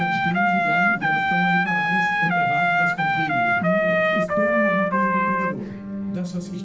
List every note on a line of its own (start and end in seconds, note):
0.00 0.33 G5
0.34 0.99 F5
1.00 1.65 G5
1.65 2.30 G#5
2.30 2.95 F5
2.97 3.29 G5
3.29 3.61 F5
3.63 4.28 D#5
4.29 4.91 D5
4.91 5.56 C5